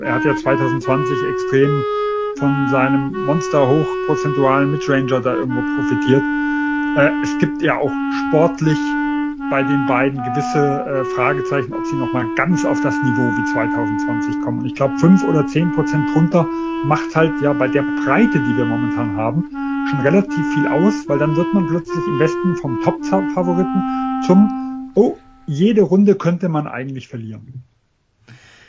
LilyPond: \new Staff \with { instrumentName = "clarinet" } { \time 4/4 \tempo 4 = 77 dis'8 e'8 fis'4 gis'4 cis'4 | fis'2~ fis'8. e'16 d'4~ | d'2 cis'4 d'4 | cis'4 b4 fis'4 e'4 |
d'2. cis'4 | d'4 e'4 d'2~ | d'4 cis'4 d'4 e'4 | f'4 e'8 d'8 c'2 | }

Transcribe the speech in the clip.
Er hat ja 2020 extrem von seinem Monster hochprozentualen Midranger da irgendwo profitiert. Äh, es gibt ja auch sportlich bei den beiden gewisse äh, Fragezeichen, ob sie nochmal ganz auf das Niveau wie 2020 kommen. Und ich glaube, fünf oder zehn Prozent drunter macht halt ja bei der Breite, die wir momentan haben, schon relativ viel aus, weil dann wird man plötzlich im Westen vom Top-Favoriten zum, oh, jede Runde könnte man eigentlich verlieren.